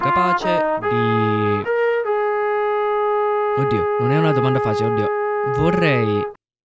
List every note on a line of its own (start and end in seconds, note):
0.00 0.41 F4
0.42 0.81 D#4
0.81 1.63 G#4
1.64 2.04 A#4
2.04 6.33 G#4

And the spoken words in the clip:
capace di... Oddio, non è una domanda facile, oddio. Vorrei